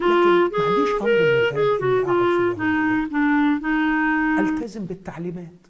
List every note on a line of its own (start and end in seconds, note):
0.00 0.50 F4
0.50 1.01 G#4
1.02 1.53 A#4
1.53 1.79 G#4
1.79 2.04 F#4
2.05 2.55 F4
2.55 3.07 D#4
3.10 3.60 D4
3.60 4.63 D#4